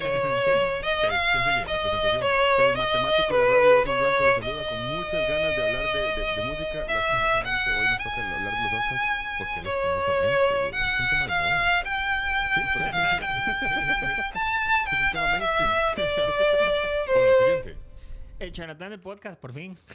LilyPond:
\new Staff \with { instrumentName = "violin" } { \time 4/4 \tempo 4 = 109 cis''4. dis''8 f''4 dis''4 | cis''4 dis''4 b'4 cis''4 | dis''1~ | dis''8 e''4 fis''4 gis''4.~ |
gis''4. cis''2 fis''8~ | fis''8 f''4 g''2 f''8 | g''2 a''4 g''8 f''8 | e''4 d''2 c''4 | }